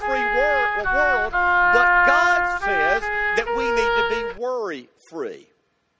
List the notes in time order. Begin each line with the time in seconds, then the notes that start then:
0.00 G#4
0.83 F#4
1.31 F4
2.60 G4
3.00 G#4
3.45 A#4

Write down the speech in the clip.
free wor- world, but God says that we need to be worry free.